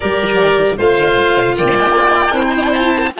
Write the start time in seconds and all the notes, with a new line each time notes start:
0.00 G3 G4 A#4 D5
0.77 A3 F4 C5 F5
1.56 A#3 D5 G5
2.32 C4 E4 C5
2.73 A5